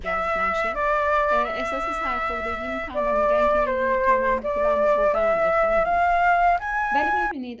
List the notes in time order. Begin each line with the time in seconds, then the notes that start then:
0.04 E5
0.74 D5
1.44 E5
2.94 D5
3.66 C5
4.43 D5
5.14 E5
5.84 F5
6.59 G#5